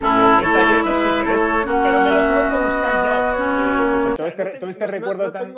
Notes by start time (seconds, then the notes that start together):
0.00 A2 C#4 E4 A4
0.40 A3 E4 A4 C#5
0.83 G#3 B4 E5
1.24 A3 A4 C#5
1.63 A#3 C#4 F#4
1.69 F#5
2.09 E5
2.49 B3 D#5
2.92 B3
3.32 C#4 C#5
3.77 A#3